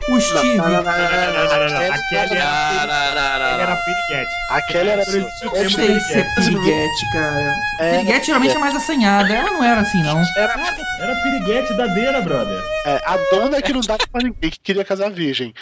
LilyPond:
\new Staff \with { instrumentName = "violin" } { \time 4/4 \tempo 4 = 142 d''4. dis''8 f''4 d''4 | g''2 f''2~ | f''1~ | f''4. fis''4 gis''4 ais''8~ |
ais''8 gis''2 ais''4.~ | ais''2 gis''2 | fis''4 gis''8 fis''8 f''4 dis''4 | f''4 dis''2 cis''4 | }